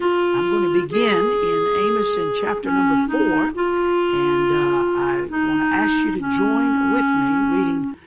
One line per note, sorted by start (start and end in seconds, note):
0.00 0.87 F4
0.90 2.63 G#4
2.63 3.06 C#4
3.06 3.51 D#4
3.54 5.29 F4
5.29 6.17 D#4
6.18 7.94 C#4